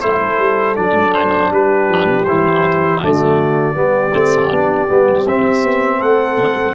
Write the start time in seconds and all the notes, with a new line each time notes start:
0.00 A3 E4 A4 C5
0.38 G3
0.75 F#3 D4 D5
1.13 C5
1.51 G3 G4 B4
1.88 F3
2.24 E3 E4 C5
3.00 D3 A3 F#4 D5
3.74 G3 B3 G4
4.12 A3 C4
4.50 B3 D4
4.88 G3 B3
5.25 C4 E5
5.62 B3
5.98 A3 A4 F#5